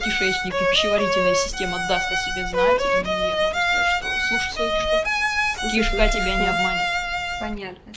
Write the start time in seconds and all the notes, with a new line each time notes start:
0.00 F#5
0.51 C#5
0.75 D#5
0.98 C#5
1.52 F#5
2.53 B4
2.78 C#5
3.04 D#5
3.53 F5
4.01 F#5
4.56 D#5
5.04 G#5
5.57 F#5
5.77 F5